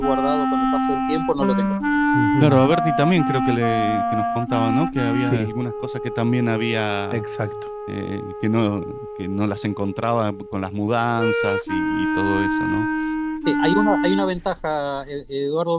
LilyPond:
\new Staff \with { instrumentName = "clarinet" } { \time 4/4 \tempo 4 = 134 c'2. g4 | d'4. c'8 ais4 c'4 | ais2 c'4 cis'4 | gis'1~ |
gis'1~ | gis'1~ | gis'4 ais'4 dis'2~ | dis'2 d'2 | }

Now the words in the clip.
guardado con el paso del tiempo, no lo tengo. Claro, a Berti también creo que, le, que nos contaba, ¿no? Que había Sí, algunas cosas que también había, exacto. eh, que no, que no las encontraba con las mudanzas y, y todo eso, ¿no? Sí, hay una, hay una ventaja, eh, Eduardo